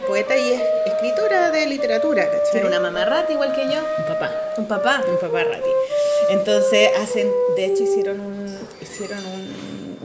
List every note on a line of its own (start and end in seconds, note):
0.00 0.26 C5
0.26 0.56 D5
0.57 1.75 D#5
1.76 2.94 D5
2.94 4.70 D#5
4.72 4.96 D5
4.96 5.26 C5
5.28 5.57 A#4
5.59 5.89 C5
5.89 6.47 D5
6.47 7.06 C5
7.07 7.64 B4
7.64 8.23 G4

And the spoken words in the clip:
poeta y es escritora de literatura, ¿cachai? Tiene una mamarrata igual que yo. Un papá. Un papá. Un papá rati. Entonces hacen, de hecho hicieron un, hicieron un,